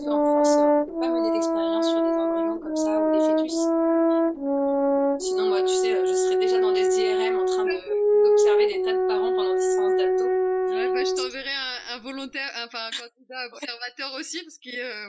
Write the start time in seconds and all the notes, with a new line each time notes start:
0.00 D4
0.87 E4
2.62 D#4
3.47 E4
4.34 C#4
5.19 F#4
7.86 G#4
8.71 F#4